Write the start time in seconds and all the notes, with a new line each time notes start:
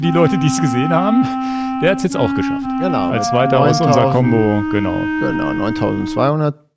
0.00 C4
2.09 C#4
2.61 C4
3.12 A#3
4.20 D#4